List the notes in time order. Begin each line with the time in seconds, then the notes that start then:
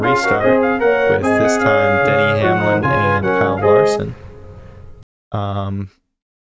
0.00 C#4 F4 G#4 F5
0.24 F#4 A#4
0.39 C4 G#4 C5 D#5
0.62 F5
0.79 A#3 A#4 C#5 F#5
1.21 C4 G#4 D#5 G#5
1.43 F#5
1.59 C#4 C#5 F5
2.01 C#3
2.41 F3 F#4 F#5
2.60 D#4 C5
2.70 D#3
2.82 C#3 F4 C#5 G#5
3.01 B4
3.21 F#3 C#4 A#4 F#5
3.56 G#4 C5 F5
3.62 G#3 D#5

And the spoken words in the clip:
restart with Mhm. this time Denny Hamlin and Kyle Larson. Um,